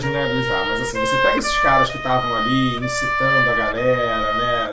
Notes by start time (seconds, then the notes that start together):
0.02 A#4
0.94 C5
1.43 D5
1.88 D#5
2.81 D5
3.75 D#5